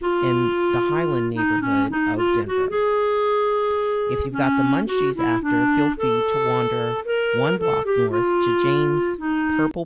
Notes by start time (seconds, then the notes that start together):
0.01 F4
1.35 D#4
1.61 C#4
1.89 D#4
2.16 F4
2.45 F#4
2.69 G#4
4.30 C#4
4.85 F#4
5.15 E4
5.41 D4
5.96 A4
7.05 A#4
7.59 A4
7.85 G4
8.10 F4
9.17 D#4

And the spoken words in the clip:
in the Highland neighborhood of Denver. If you've got the munchies after, feel free to wander one block north to James Purple